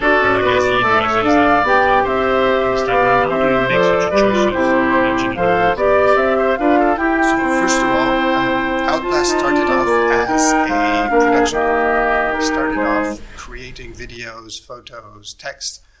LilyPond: <<
  \new Staff \with { instrumentName = "flute" } { \time 4/4 \tempo 4 = 146 d''2 e''4 f''4 | g''4 e''2 f''4 | e''4 d''2 c''4~ | c''4 f''4 d''4 e''4 |
f''4 g''2.~ | g''2 a''2 | gis''4 g''4 f''2 | dis''2 ais'4 c''4 | }
  \new Staff \with { instrumentName = "oboe" } { \time 4/4 a'4 b'8 d''4 cis''8 d''4~ | d''4 c''2 d''4 | c''2 b'4 g'4~ | g'4 c''4 d''4. c''8 |
b'8 a'8 g'4 c''2~ | c''2. d''4~ | d''4 ais'4 c''4 ais'8 gis'8 | g'2. gis'4 | }
  \new Staff \with { instrumentName = "clarinet" } { \time 4/4 fis'2 a'2 | g'1~ | g'4 a'4 g'8 f'8 e'4~ | e'4 a'4 g'2 |
f'4 e'2.~ | e'2 f'2~ | f'4 dis'2 d'4 | ais2 dis'2 | }
  \new Staff \with { instrumentName = "bassoon" } { \time 4/4 d'8 cis'8 b4 a4 d'4 | b4 c'2 b4 | c'4 f4 g4 c4~ | c4 f4 b4 c'4 |
d'4 e'4 c'2~ | c'2 f'8 dis'8 d'8 c'8 | ais4 dis'4 gis4 ais4 | dis2. gis4 | }
>>